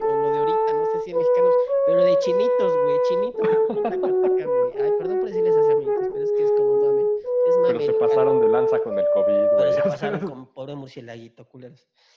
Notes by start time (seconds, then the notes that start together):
0.00 A4
1.11 B4
1.66 C#5
2.22 B4
3.34 A4
3.72 G#4
3.90 F#4
4.43 B4
4.74 G#4
5.01 F#4
5.31 A4
5.83 G#4
5.96 F#4
6.11 G#4
7.23 B4
7.76 A4
8.88 D5